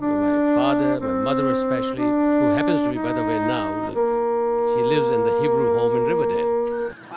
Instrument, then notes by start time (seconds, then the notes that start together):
bassoon
0.00 D4
1.00 C4
1.96 D4
2.94 D#4
3.94 A#3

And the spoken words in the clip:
My father, my mother especially, who happens to be, by the way, now, she lives in the Hebrew home in Riverdale.